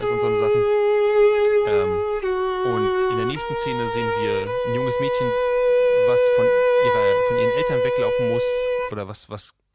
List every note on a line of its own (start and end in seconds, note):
0.00 2.22 G#4
2.22 3.33 F#4
3.34 4.45 A#4
4.46 8.90 B4